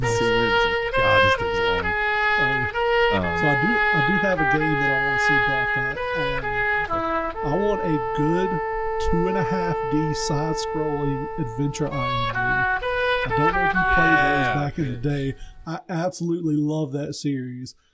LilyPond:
\new Staff \with { instrumentName = "oboe" } { \time 4/4 \tempo 4 = 131 ais'2 c''4 ais'4 | gis'2 ais'4 gis'4~ | gis'4. g'8 gis'2~ | gis'4 b'4 gis'4 e'4 |
a'1~ | a'1~ | a'2 cis''4 fis'4 | b'4 a'8 g'8 fis'2 | }